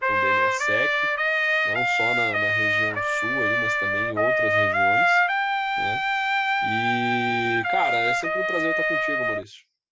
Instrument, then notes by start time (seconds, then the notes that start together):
trumpet
0.01 C5
0.59 D5
1.17 D#5
1.75 F5
2.33 D#5
2.95 D5
4.16 D#5
4.73 F5
5.28 G5
7.63 F5
8.23 D#5